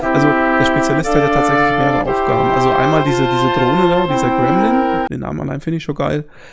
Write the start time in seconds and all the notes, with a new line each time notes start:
0.00 C4 E4 G4 E5
1.01 D4 A4 D5 F5
2.04 E4 G4 C5 G5
3.04 F4 A5
4.06 C4 E4 G5
4.58 A#4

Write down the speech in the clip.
Also der Spezialist hat ja tatsächlich mehrere Aufgaben. Also einmal diese, diese Drohne da, dieser Gremlin, den Namen allein finde ich schon geil,